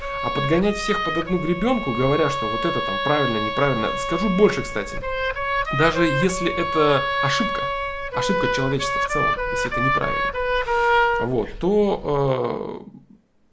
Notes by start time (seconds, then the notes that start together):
0.00 C#5
0.62 D#5
1.26 C#5
5.02 C5
5.34 C#5
5.65 D#5
5.94 C5
6.28 C#5
8.11 B4
8.78 C#5
9.09 D5
9.37 B4
9.70 D5
10.01 C#5
10.33 B4
10.66 A#4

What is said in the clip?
А подгонять всех под одну гребенку, говоря, что вот это там правильно, неправильно. Скажу больше, кстати. Даже если это ошибка, ошибка человечества в целом, если это неправильно, вот, то э,